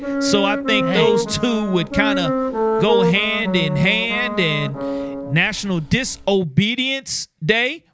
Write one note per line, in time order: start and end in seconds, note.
0.00 0.63 C#4
0.63 0.94 C4
0.94 1.23 A#3
1.23 1.87 G#3
1.90 2.22 C#4
2.22 2.52 C4
2.52 2.83 A3
2.85 3.12 A#3
3.12 3.43 G#3
3.43 4.06 F#3
4.08 4.71 G#3
4.72 5.35 C#3